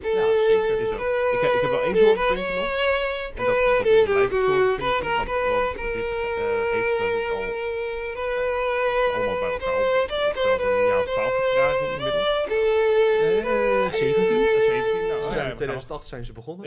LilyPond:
\new Staff \with { instrumentName = "violin" } { \time 4/4 \tempo 4 = 125 a'2 b'2 | a'8 b'8 cis''2 b'4 | a'8 g'8 fis'4 b'8 ais'8 b'4 | ais'1~ |
ais'4 b'2. | c''4 d''8 c''8 b'4 c''4~ | c''4 d''4 a'2 | b'4 a'2. | }